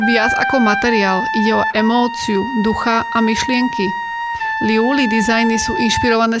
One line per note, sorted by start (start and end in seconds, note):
0.00 0.84 G5
0.84 1.72 A5
1.75 4.39 A#5
4.39 6.15 A5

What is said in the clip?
viac ako materiál, ide o emóciu, ducha a myšlienky. Liuli dizajny sú inšpirované